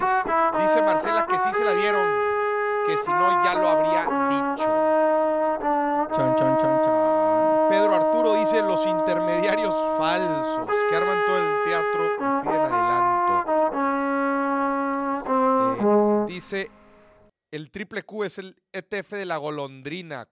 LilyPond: \new Staff \with { instrumentName = "trombone" } { \time 4/4 \tempo 4 = 118 fis'8 e'8 dis'4 e'8 fis'8 gis'4~ | gis'2 f'4 dis'4 | cis'4 dis'2 d'4 | dis'1~ |
dis'1~ | dis'4 gis'2. | cis'8 dis'8 f'4. dis'8 cis'4~ | cis'2 c'4 gis4 | }